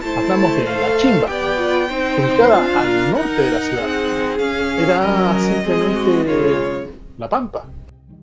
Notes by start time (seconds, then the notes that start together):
0.00 A3 E4 C5 A5
0.64 A4 F5
1.26 B3 G4 D5 G5
1.56 F4
1.88 C4 D#4 C5
2.51 D4 F4 F5
2.81 A#4
3.15 D#4 F#5
3.75 C4 G#4
4.38 C#4 F5
4.99 F#3 A#4 D#5
5.64 G#3 C4 G#4
5.94 F#4
6.24 C#3 G#3 F4 C#5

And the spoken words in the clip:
hablamos de La Chimba, ubicada al norte de la ciudad, era simplemente La Pampa.